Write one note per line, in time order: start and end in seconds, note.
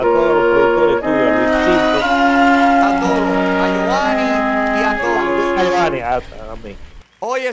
0.00 1.01 A#3
0.00 1.00 F4
0.00 1.01 A#4
0.00 1.01 C#5
1.01 2.01 C4
1.01 2.01 D#4
1.01 1.51 G#4
1.01 2.01 D#5
1.51 1.99 F#4
1.99 3.01 C#4
1.99 3.99 C#4
1.99 2.99 F4
1.99 3.01 F5
3.01 4.01 F#3
3.01 4.02 A#4
3.01 4.97 D#5
3.99 4.99 G#3
3.99 4.99 C4
3.99 6.02 G#4
4.97 5.99 C#3
4.97 6.01 F4
4.97 5.97 C#5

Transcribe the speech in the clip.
a todos los productores tuyos, a Luisito, A todos, a Giovanni y a todos. a Giovanni, a, a mí. Oye,